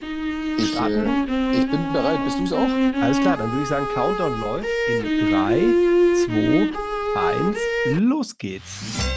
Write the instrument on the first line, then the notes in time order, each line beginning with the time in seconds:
viola
0.02 D#4
1.04 C#4
1.27 C4
1.67 C#4
2.53 C4
2.93 C#4
3.35 G#4
4.62 A#4
5.03 D#4
5.47 F4
6.28 D#4
6.74 G#4
7.55 A#4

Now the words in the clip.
Ich, äh, ich bin bereit. Bist du es auch? Alles klar, dann würde ich sagen, Countdown läuft in 3, 2, 1, los geht's.